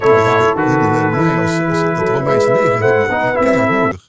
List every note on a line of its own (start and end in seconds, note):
0.00 0.55 A3
0.00 0.56 E4
0.00 1.66 A4
0.00 0.55 C#5
0.55 1.11 D#3
0.55 1.12 F#4
0.55 2.26 B4
1.12 1.98 E3
1.12 3.08 E4
1.68 1.96 G#4
1.98 2.25 F#3
1.98 2.22 A4
2.22 2.80 G#3
2.22 2.78 B4
2.22 2.81 E5
2.80 3.08 A3
2.80 3.09 C5
2.80 3.36 F#5
3.09 3.37 B3
3.09 3.34 D#4
3.09 3.65 B4
3.34 3.92 C4
3.34 3.90 E4
3.34 3.92 E5
3.65 3.92 A4